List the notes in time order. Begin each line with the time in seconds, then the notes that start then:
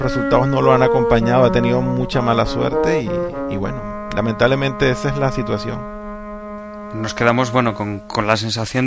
0.00 C#4
0.61 A#3
1.19 F#3
2.12 G#3
2.42 C#3
2.70 D#3
3.05 F3
3.30 C#3
3.62 G#3